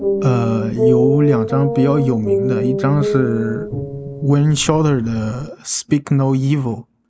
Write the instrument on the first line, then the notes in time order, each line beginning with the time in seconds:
tuba
0.00 G3
0.76 A3
1.48 A#3
2.24 G3
2.96 G#3
3.72 C#3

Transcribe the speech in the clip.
呃，有两张比较有名的，一张是 Wayne Shorter 的 Speak No Evil，